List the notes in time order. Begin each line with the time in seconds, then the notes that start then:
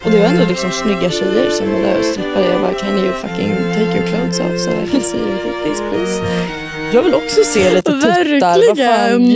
0.00 F3 A4 C5 F5
0.52 C4 G4 E5
1.07 D4 F4 A4 D5
1.62 A3 E4 C5
2.15 B3 D4 G4 D5
2.70 C4 E5
3.24 F3 A4 F5
4.30 F4 C5
4.87 A#3 A#4 D5
5.67 G#3
5.93 F#3 A#3 D#5
6.21 F3
6.46 D#3 D#4 F#5
7.03 A#3 F5
7.30 D4
7.55 G#4